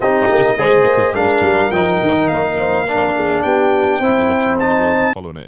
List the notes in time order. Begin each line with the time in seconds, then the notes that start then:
0.00 C4 D#4 G4 D#5
0.30 A#3
0.56 G#3 G#4 C5
0.84 A#3
1.12 G#3 D4 A#4 F5
1.41 G3
1.71 F3 D#4 G5
2.01 D#3
2.27 A#3 F5
2.58 C5
2.85 D4 A#4
3.15 G#4
3.42 B3 G4 G5
3.99 C4 E4 C5
4.59 D#4 A5